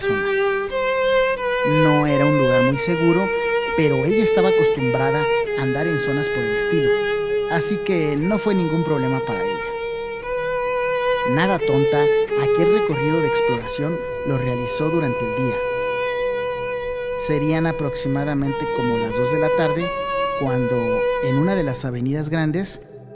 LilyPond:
\new Staff \with { instrumentName = "violin" } { \time 4/4 \tempo 4 = 88 g'4 c''4 b'4 c''4 | ais'2 a'4 ais'4 | gis'1 | ais'2. b'4~ |
b'4 a'4 gis'4 ais'4 | b'1~ | b'2. ais'4 | b'4 cis''4 b'2 | }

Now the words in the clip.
zona. No era un lugar muy seguro, pero ella estaba acostumbrada andar en zonas por el estilo, así que no fue ningún problema para ella. Nada tonta, aquel recorrido de exploración lo realizó durante el día. Serían aproximadamente como las 2 de la tarde cuando en una de las avenidas grandes